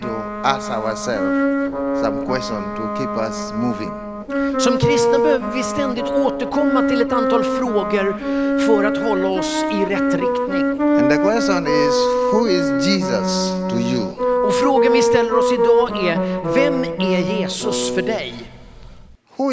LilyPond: \new Staff \with { instrumentName = "bassoon" } { \time 4/4 \tempo 4 = 106 gis2 cis'4 cis4 | gis2.~ gis8 cis'8 | c'8 ais4 gis4 cis4 cis'8~ | cis'8 c'4 gis4 cis'4.~ |
cis'8 dis'4 cis'8 b8 cis'8 d'4 | cis'8 b4. cis'4 fis4~ | fis4 b4 ais4 b8 ais8 | gis8 fis8 e4 fis4 b,4 | }